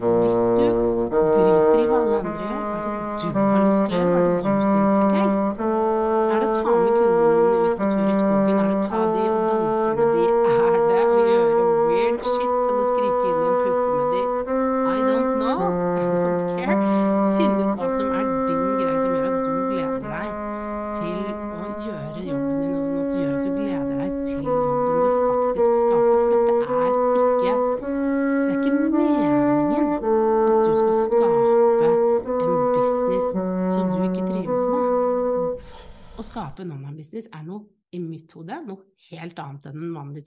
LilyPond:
\new Staff \with { instrumentName = "bassoon" } { \time 4/4 \tempo 4 = 54 ais,4 dis4 gis4 g8 f8 | g4 a4 ais4 g4 | a4 ais2 b4~ | b4 c'4 f4 g4 |
c'2 gis2 | cis'2 b4 ais4 | b4 cis'4 d'4 a4 | ais4 b4 fis4 b4 | }